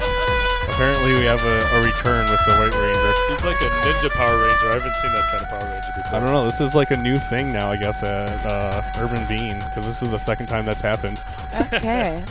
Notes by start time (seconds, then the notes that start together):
0.00 B4
0.67 C#5
1.35 D5
2.05 E5
2.71 B4
3.41 C#5
4.08 D5
4.79 E5
5.42 F#5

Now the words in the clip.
Apparently, we have a, a return with the White Ranger. He's like a ninja Power Ranger. I haven't seen that kind of Power Ranger before. I don't know. This is like a new thing now, I guess, at uh, Urban Bean because this is the second time that's happened. Okay.